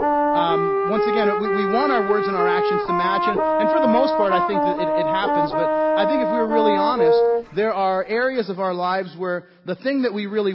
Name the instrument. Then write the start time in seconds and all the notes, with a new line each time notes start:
trombone
0.00 D4
0.47 G4
0.94 G#4
1.43 G4
2.37 G#4
2.87 F4
3.37 D#4
4.28 F4
4.52 D4
4.76 D#4
5.25 D4
5.52 D#4
6.48 D4
6.94 A#3